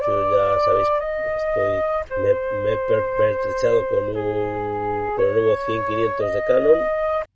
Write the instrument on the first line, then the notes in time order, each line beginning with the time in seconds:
flute
0.00 D5
0.99 D#5
2.09 C5
4.14 G#4
5.17 C#5
6.20 D#5